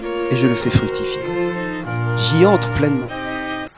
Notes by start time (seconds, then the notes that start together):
0.00 A#3 F4 A#4 C#5
0.62 D#3 F#4 C5
1.21 F3 F4 A4
1.54 D#4
1.84 A#2 D4 F4 A#4
3.07 C4 D#4 G4 D#5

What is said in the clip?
et je le fais fructifier. J'y entre pleinement.